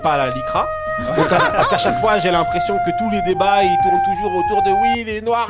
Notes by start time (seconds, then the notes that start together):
0.00 D#5
1.67 F5
3.33 G5
4.14 G#5
4.53 G5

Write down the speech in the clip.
pas à la LICRA. Donc, parce qu'à chaque fois, j'ai l'impression que tous les débats, ils tournent toujours autour de oui, les noirs.